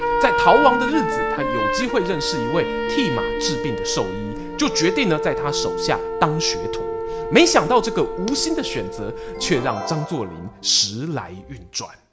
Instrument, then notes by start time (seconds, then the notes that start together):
oboe
0.00 A#4
0.92 A4
1.38 C5
1.86 A#4
4.61 A4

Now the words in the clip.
在逃亡的日子，他有机会认识一位替马治病的兽医，就决定呢，在他手下当学徒。没想到这个无心的选择，却让张作霖时来运转。